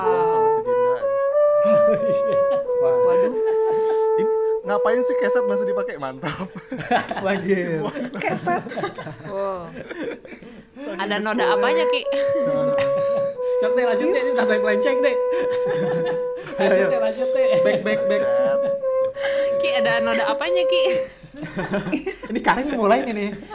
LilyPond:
\new Staff \with { instrumentName = "horn" } { \time 4/4 \tempo 4 = 91 a'4 b'8 cis''8 d''4 cis''4 | b'4 a'2 b'4~ | b'4 a'2.~ | a'1~ |
a'4~ a'16 b'4 cis''4.~ cis''16~ | cis''16 b'2.~ b'8.~ | b'4 cis''4 c''4 cis''4~ | cis''8 c''8 cis''2 c''4 | }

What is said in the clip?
dibuang sama si Dinda. Wah. Waduh. Ini ngapain sih keset masih dipakai mantap. Wajib. Keset. Wow. Ada noda apanya ki? sok deh lanjut deh ini udah banyak lenceng deh Ayo, lanjut deh lanjut deh Back back back. Ki ada noda apanya ki? Ini Karin mulai nih.